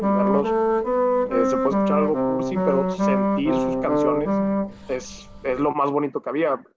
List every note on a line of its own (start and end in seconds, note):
0.00 0.42 G3
0.42 0.83 A3
0.83 1.25 B3
1.29 1.70 C4
1.70 2.11 G3
2.11 2.53 C3
2.54 2.96 F#3
2.97 3.40 G3
3.44 3.85 C3
3.85 4.24 D3
4.24 4.66 G3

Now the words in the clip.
y verlos, eh, se puede escuchar algo cursi, pero sentir sus canciones es, es lo más bonito que había.